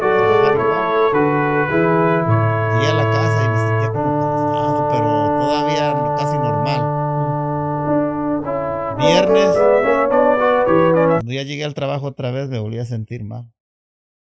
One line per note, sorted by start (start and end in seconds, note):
0.00 0.27 F#3
0.00 0.55 F#4
0.00 1.69 A4
0.00 0.57 D5
0.27 0.55 G#3
0.55 1.12 A3
0.55 1.11 E4
0.55 1.13 C#5
1.12 1.68 D3
1.12 1.70 F#4
1.12 2.25 B4
1.69 2.26 E3
1.69 3.94 E4
1.69 2.24 G#4
2.24 3.94 A2
2.24 8.97 A4
2.24 3.92 C#5
3.92 7.86 D3
3.92 8.42 D4
3.92 9.53 F#5
7.86 8.42 D4
8.42 8.98 C#4
8.42 8.96 E4
8.96 9.25 B3
8.96 9.24 D4
8.96 9.83 D5
9.25 9.53 A3
9.25 9.55 C#4
9.54 9.82 G#3
9.54 9.82 B3
9.54 10.10 E5
9.82 10.10 A#3
9.82 10.09 C#4
9.82 10.39 C#5
10.09 10.66 B3
10.09 10.37 D4
10.09 10.66 D5
10.39 10.66 F#4
10.39 11.21 B4
10.66 11.21 E3
10.66 10.93 G4
10.66 10.94 C#5
10.93 11.21 C#4
10.93 11.08 D5
11.08 11.21 E5